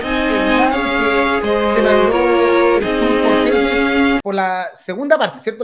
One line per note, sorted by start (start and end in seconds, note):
0.00 0.72 C4
0.00 0.73 D#4
0.00 0.70 D#5
0.00 0.70 G#5
0.70 1.41 C#4
0.70 1.76 G#4
0.70 1.41 C#5
0.70 1.40 F5
1.42 2.11 G#3
1.42 2.11 C5
1.42 2.11 D#5
1.76 2.11 F#4
2.11 2.81 A#3
2.11 2.81 F4
2.11 2.80 A#4
2.11 2.80 C#5
2.80 3.47 C4
2.80 3.52 D#4
2.80 4.20 G#4
2.80 3.51 D#5
3.47 4.17 C#4
3.47 4.20 C#4
3.47 4.20 F5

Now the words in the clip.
Hernán que se mandó el tour por Hellfest por la segunda parte, ¿cierto?